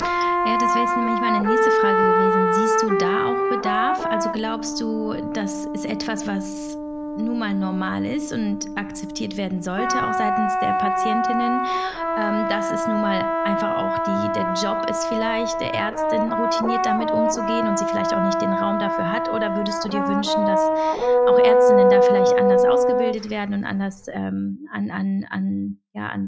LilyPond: \new Staff \with { instrumentName = "trombone" } { \time 4/4 \tempo 4 = 83 f'2 a'2 | g'4 fis'8 e'8 d'2~ | d'1~ | d'4. fis'2~ fis'8~ |
fis'8 e'2.~ e'8~ | e'2 dis'8 e'8 fis'8 dis'8 | e'2.~ e'8 cis'8 | dis'4 b2. | }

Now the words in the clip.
Ja, das wäre jetzt nämlich meine nächste Frage gewesen. Siehst du da auch Bedarf? Also glaubst du, das ist etwas, was nun mal normal ist und akzeptiert werden sollte, auch seitens der Patientinnen, ähm, dass es nun mal einfach auch die, der Job ist vielleicht der Ärztin routiniert damit umzugehen und sie vielleicht auch nicht den Raum dafür hat? Oder würdest du dir wünschen, dass auch Ärztinnen da vielleicht anders ausgebildet werden und anders ähm, an, an, an, ja, an